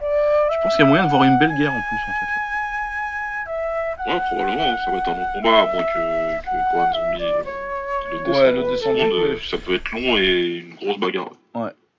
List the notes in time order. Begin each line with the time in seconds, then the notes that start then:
0.00 D5
0.48 E5
0.97 F#5
1.47 G#5
3.46 E5
3.96 F#5
5.42 E5
6.44 F#5
6.93 E5
7.19 D5
7.44 C#5
8.44 B4
8.80 A4